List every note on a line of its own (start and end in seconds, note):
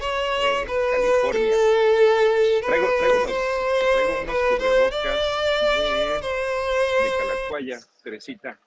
0.00 0.65 C#5
0.68 1.32 B4
1.32 2.61 A4
2.61 3.27 B4
3.27 4.25 C5
4.27 4.59 B4
4.59 4.91 C5
4.91 6.21 D5
6.21 7.51 C5